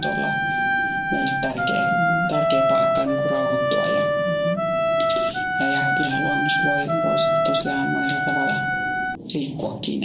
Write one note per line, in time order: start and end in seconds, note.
0.00 1.52 G5
1.56 2.31 F5
2.31 3.05 E5
3.05 4.55 D5
4.55 5.31 E5
5.33 6.09 F#5
6.09 6.85 G5
6.86 7.62 E5
7.64 9.15 F#5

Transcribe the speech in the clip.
todella meille tärkeä, tärkeä paikka niin kuin rauhoittua ja, ja, ja kyllähän luonnossa voi, voi tosiaan monella tavalla liikkuakin,